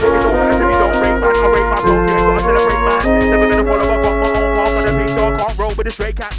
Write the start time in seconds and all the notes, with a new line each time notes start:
0.00 A#3 C#4 F4 A#4
0.31 C4 D#4
0.61 C#4 F4
0.90 C4 D#4
1.20 A#3 F4 A#4
1.82 F3 A4 C5
2.40 A#3 A#4 C#5
3.02 C4 D#4 G#4 D#5
3.63 C#4 E5
4.87 C#3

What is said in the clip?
It don't matter if you don't rate, man. I rate myself, you ain't gotta celebrate, man. Never been a follower, got my own path, man. A big dog can't roll with a straight cat.